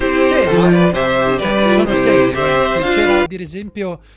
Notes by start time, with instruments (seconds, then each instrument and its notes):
0.00 cello C4, viola E4, violin G4 C5
0.45 cello F3, viola F4, violin A4
0.69 violin B4 D5
0.92 cello C3, viola G4, violin C5 E5
1.38 cello G3, violin B4 D5
1.64 viola F4
1.85 cello C3, viola E4, violin G4 C5
2.32 cello C4, viola G4, violin C5 E5
2.81 cello D4, viola F4, violin F5
3.04 violin B4